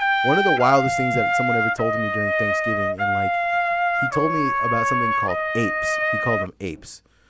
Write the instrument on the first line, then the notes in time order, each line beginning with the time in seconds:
trumpet
0.00 G5
0.59 F5
1.78 D#5
2.98 F5
4.11 C#5
5.28 D#5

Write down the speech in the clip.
one of the wildest things that someone ever told to me during thanksgiving and like he told me about something called apes he called them apes